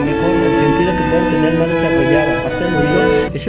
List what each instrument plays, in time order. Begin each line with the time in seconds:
0.00 cello C#4, viola E4, violin A4 A5
0.84 viola B3, cello D#4, violin B4
1.64 cello E4, viola E4, violin G#5
2.48 cello B3, viola D#4, violin F#5
2.87 violin A4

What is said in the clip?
mejor, el sentido que pueden tener más desarrollado, aparte del oído, es